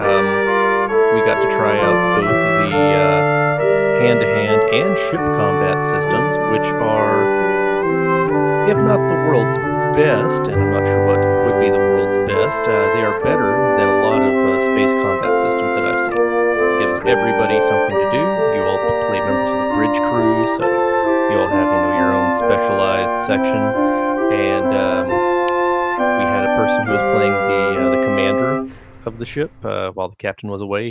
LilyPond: <<
  \new Staff \with { instrumentName = "trumpet" } { \time 4/4 \tempo 4 = 67 d''4 cis''4 d''8 e''8 f''4 | e''4.~ e''16 d''2 b'16~ | b'8. c''8 b'8 a'2 g'16~ | g'4.~ g'16 c''4 d''4 e''16~ |
e''4 f''4 d''4 g''4 | ais''2. a''4~ | a''4 g''2. | a''4 g''4 f''4 e''4 | }
  \new Staff \with { instrumentName = "horn" } { \time 4/4 ais'4 a'4. cis''8 d''4~ | d''4 cis''8. a'2 g'16~ | g'2~ g'8. fis'4 d'16~ | d'4.~ d'16 a'4~ a'16 g'4~ |
g'4 f'2 ais'8 c''8 | d''2. c''4 | d''2 c''2~ | c''4 d''4 c''8 b'8 c''4 | }
  \new Staff \with { instrumentName = "trombone" } { \time 4/4 g'8 f'8 e'4 f'8 g'8 a'4 | ais'4 a'16 g'8 fis'4 d'4~ d'16~ | d'8. c'8 d'8 e'4 d'8 c'8 b16~ | b4.~ b16 e'4 d'4~ d'16 |
c'2 ais8 c'8 d'4 | g'2 f'8 g'8 a'8 g'8 | f'2 e'8 f'8 g'8 e'8 | f'4. d'8 g'2 | }
  \new Staff \with { instrumentName = "tuba" } { \time 4/4 g4 a8 g8 f8 e8 d4 | g4 a8. d4 fis4 g16~ | g16 fis8 e8 d8 c4 d4 g,16~ | g,8. g4 a4 b4 c'16~ |
c'4 a4 ais8 a8 g8 a8 | g8 a8 ais8 c'8 d'8 e'8 f'8 e'8 | d'8 c'8 ais4 c'8 d'8 e'8 c'8 | f'4 b4 g4 c'4 | }
>>